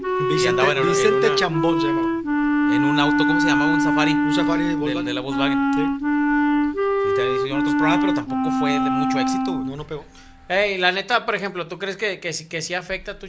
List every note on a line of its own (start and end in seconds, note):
0.00 0.74 F#4
0.74 1.49 G4
1.49 2.23 E4
2.23 5.23 D4
5.27 5.99 C#4
5.99 6.74 D4
6.74 7.48 G4
7.48 8.23 D4
8.25 9.75 C4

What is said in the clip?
Y Vicente, andaban en- en Vicente una- Chambón se llamaba. En un auto, ¿cómo se llamaba? Un safari. Un safari de Volkswagen. de la Volkswagen. Sí. Sí, también hicieron otros programas, pero tampoco fue de mucho éxito. güey. No, no pegó. Ey, la neta, por ejemplo, ¿tú crees que, que, sí- que sí afecta a tu